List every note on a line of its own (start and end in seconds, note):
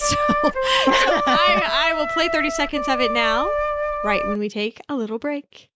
0.00 0.52 D5
0.54 1.08 C5
1.08 1.61 D5
1.61 2.70 E5
2.73 4.35 D5